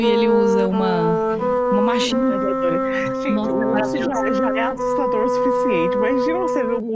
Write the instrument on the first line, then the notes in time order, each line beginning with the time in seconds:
bassoon
0.00 A#3
0.72 A3
1.38 B3
2.10 C4
3.40 C3
4.11 C4
4.76 B3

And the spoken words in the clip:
e ele usa uma. Uma machinha. Metralhadora. Gente, Nossa, o urso já, já é assustador o suficiente. Imagina você ver um